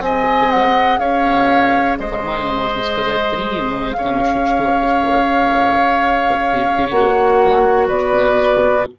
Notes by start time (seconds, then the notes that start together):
0.00 C4 G#4 D#5 G#5
0.50 F#5
0.98 C#4 C#5 F5
1.98 G#3 C5 D#5
3.92 C#5 F5
3.99 C#4
6.88 A#3 F#4 F#5
7.87 B3 B4 D5